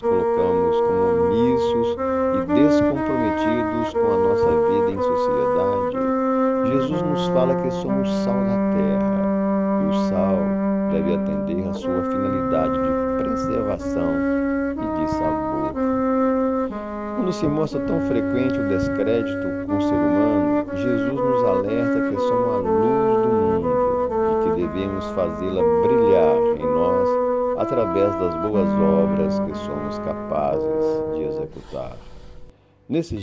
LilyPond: \new Staff \with { instrumentName = "bassoon" } { \time 4/4 \tempo 4 = 61 ais2 c'8 d'8 dis'4 | ais4 b4 c'4 f4 | g1 | c'2 cis'4 dis'4 |
c'4 gis4 cis'2 | d'4 cis'8 b8 cis'8 b8 a4 | b8 a8 gis4 ais4 b4 | e'4 g4 gis4 dis4 | }